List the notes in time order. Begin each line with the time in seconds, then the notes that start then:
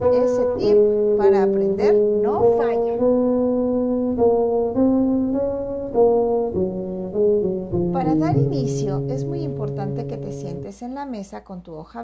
0.00 B3
0.61 G#3
1.20 G3
1.77 G#3
2.39 A#3
2.98 B3
4.17 A#3
4.74 C4
5.32 C#4
5.94 A#3
6.54 F#3
7.13 G#3
7.42 F#3
7.72 F3
8.01 D#3
8.31 C#3